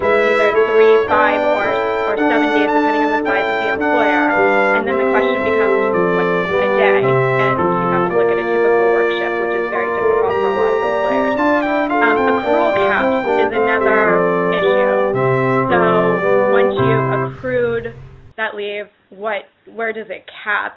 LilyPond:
<<
  \new Staff \with { instrumentName = "trumpet" } { \time 4/4 \tempo 4 = 111 e''4 cis''4 g''2 | fis''4 a''4 g''4 fis''4 | f''4 e''2 d''4~ | d''4 e''4 a'4 d''4~ |
d''2. ais''4~ | ais''4 a''8 g''8 f''8 g''4.~ | g''4 f''8 e''8 d''2 | e''4 d''2 c''4 | }
  \new Staff \with { instrumentName = "horn" } { \time 4/4 b'4 a'4 d''4 a'4~ | a'1 | b'4 g'4 a'2 | g'2 f'2~ |
f'2 ais'4. c''8 | d''2 a'4 d''4 | c''8 g'8 a'2 g'4~ | g'4 a'4 g'2 | }
  \new Staff \with { instrumentName = "trombone" } { \time 4/4 e'2 d'4 e'4 | d'2 e'4 d'4~ | d'4 c'2. | b4 c'2 ais4~ |
ais2 f'4 g'4~ | g'4 f'8 e'8 f'4 d'8 f'8 | e'8 d'8 c'2 b4 | c'2 b4 e'4 | }
  \new Staff \with { instrumentName = "tuba" } { \time 4/4 gis4 a4 b4 cis'4 | d'2 cis'4 d'4 | g4 c'8 b8 a8 g8 f4 | g4 c4 f4 ais4~ |
ais2~ ais8 a8 g8 a8 | ais8 c'8 d'4. c'8 ais8 g8 | c'8 ais8 a8 g8 f4 g4 | c4 f4 g4 c4 | }
>>